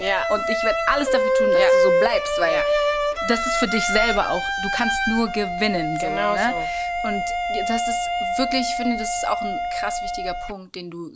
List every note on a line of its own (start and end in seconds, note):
0.00 1.05 E5
1.05 2.09 C5
2.09 3.14 D5
3.15 3.66 E5
3.66 4.19 F5
4.21 5.25 G5
5.25 10.52 F5